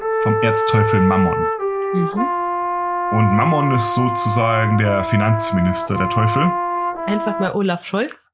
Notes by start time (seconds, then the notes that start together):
0.00 A4
1.59 G4
2.15 F4
4.83 E4
5.90 F4
6.94 E4